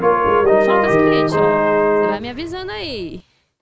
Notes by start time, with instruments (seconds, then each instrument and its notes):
0.00 tuba A#3, trombone F4, horn A#4, trumpet C#5
0.25 tuba G#3
0.42 tuba G3, trombone D#4, trumpet D#5
0.68 trombone F4
0.86 tuba D#3, trombone G4
1.31 tuba G#3, trombone D#4, horn G#4, trumpet C5